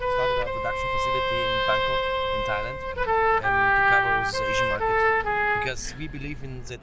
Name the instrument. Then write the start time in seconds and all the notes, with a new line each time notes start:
oboe
0.00 B4
0.45 C5
2.96 B4
3.06 A4
3.42 G4
4.33 C5
4.79 A4
5.24 G#4